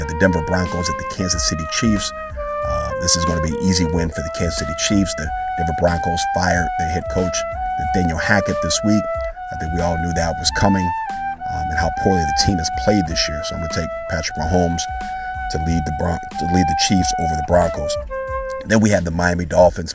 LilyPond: \new Staff \with { instrumentName = "flute" } { \time 4/4 \tempo 4 = 103 ais'4 c''4 dis''2 | d''4 c''4 ais'4 e''4~ | e''4 fis''4 g''4 fis''4 | e''4 fis''4 d''4 e''4 |
fis''2 a''4 g''8 fis''8~ | fis''8 g''4 fis''4 e''4.~ | e''8 fis''2.~ fis''8 | g''4 fis''4 e''8 d''8 c''4 | }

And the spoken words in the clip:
have the Denver Broncos at the Kansas City Chiefs. Uh, this is going to be an easy win for the Kansas City Chiefs. The Denver Broncos fired their head coach, Nathaniel Hackett, this week. I think we all knew that was coming um, and how poorly the team has played this year. So I'm going to take Patrick Mahomes to lead the Bron- to lead the Chiefs over the Broncos. Then we have the Miami Dolphins